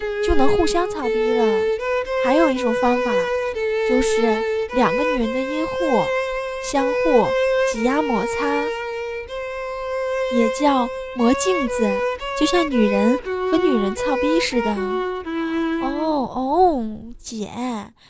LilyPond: \new Staff \with { instrumentName = "violin" } { \time 4/4 \tempo 4 = 118 gis'2 a'4. b'8 | c''4 b'2 a'4~ | a'4~ a'16 b'4 c''4.~ c''16~ | c''4~ c''16 b'4 c''4 ais'8.~ |
ais'2~ ais'16 c''4.~ c''16~ | c''2 cis''4 b'4 | cis''4 b'4 fis'4. b'8~ | b'8 ais'8 fis'4 e'2 | }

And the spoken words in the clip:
就能互相操逼了。还有一种方法，就是两个女人的阴户相互挤压摩擦，也叫磨镜子，就像女人和女人操逼似的。哦哦，姐，